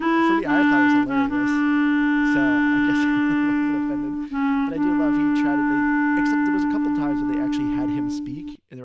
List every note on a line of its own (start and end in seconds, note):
0.00 0.42 E4
0.44 1.06 D4
1.06 1.28 C#4
1.28 4.28 D4
4.29 4.72 C#4
4.72 8.55 D4